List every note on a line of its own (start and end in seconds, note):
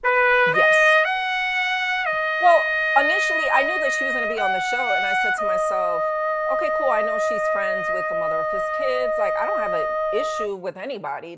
0.03 0.53 B4
0.53 1.04 D#5
1.05 2.05 F#5
2.05 4.36 D#5
4.37 5.37 F#5
5.37 10.50 D#5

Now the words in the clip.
Yes. Well, initially, I knew that she was going to be on the show, and I said to myself, okay, cool. I know she's friends with the mother of his kids. Like, I don't have an issue with anybody.